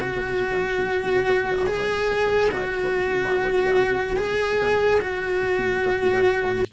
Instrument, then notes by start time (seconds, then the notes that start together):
cello
0.00 F#4
1.66 G#4
2.51 F#4
4.16 G#4
5.00 F#4